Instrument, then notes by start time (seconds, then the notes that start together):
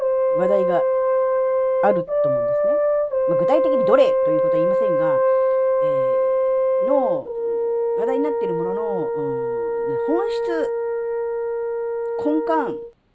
horn
0.00 C5
2.07 D5
3.10 C5
7.25 A#4